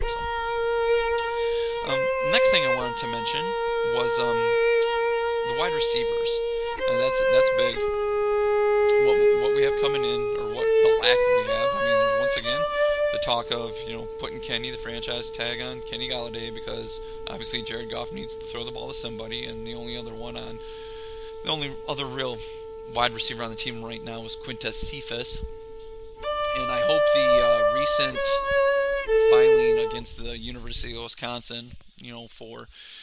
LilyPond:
\new Staff \with { instrumentName = "violin" } { \time 4/4 \tempo 4 = 64 ais'2 c''4 ais'4~ | ais'2.~ ais'16 c''8.~ | c''16 gis'2. a'8 b'16~ | b'16 cis''4 d''4 a'4.~ a'16~ |
a'1~ | a'1~ | a'1 | d''2 cis''4 a'4 | }